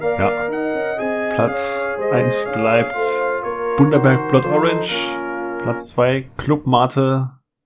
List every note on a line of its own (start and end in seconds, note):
0.00 0.48 A#3
0.00 0.97 A#4
0.00 0.51 D5
0.00 0.49 F5
0.48 0.72 D#4
0.48 1.51 D#5
0.48 0.99 F#5
0.73 0.98 C#4
0.97 1.46 C4
0.97 2.92 G#4
0.97 1.47 G#5
1.46 1.95 C#4
1.46 1.97 C#5
1.46 1.96 F5
1.97 2.46 G#3
1.97 2.45 C5
1.97 2.45 D#5
2.45 2.94 C#4
2.45 2.93 C#5
2.45 3.42 F5
2.93 3.43 A3
2.93 3.91 F4
2.93 3.42 C5
3.42 3.90 A#3
3.42 4.40 A#4
3.42 3.91 C#5
3.90 4.39 D#3
3.90 4.42 F#4
3.90 4.87 C5
4.42 4.88 F3
4.42 4.65 F4
4.42 4.90 A4
4.65 4.89 D#4
4.87 5.86 A#3
4.87 5.87 C#4
4.87 5.87 F4
4.87 5.85 A#4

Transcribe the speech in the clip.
Ja. Platz eins bleibt Bunderberg Blood Orange. Platz zwei Club Mate.